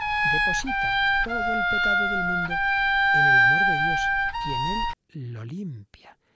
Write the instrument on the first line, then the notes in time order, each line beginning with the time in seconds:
oboe
0.00 G#5
0.66 G5
1.27 F5
2.49 G5
4.33 A#5